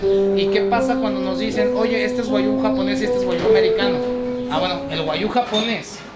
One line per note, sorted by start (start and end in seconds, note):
0.00 0.75 G3
0.75 1.51 C4
1.53 2.27 B3
2.27 3.03 C4
3.03 3.41 B3
3.42 3.79 A3
3.79 4.52 B3
4.52 5.28 C#4